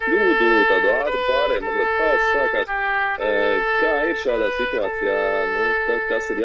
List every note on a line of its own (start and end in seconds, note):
0.00 1.05 A4
1.05 1.59 B4
1.61 2.66 A4
2.66 3.19 G4
3.19 4.26 A4
4.27 4.81 B4
4.82 6.43 A4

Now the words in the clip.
kļūdu, tādu ātru pārēju, mazliet hausa sākās. Kā ir šādā situācijā, nu, ka, kas ir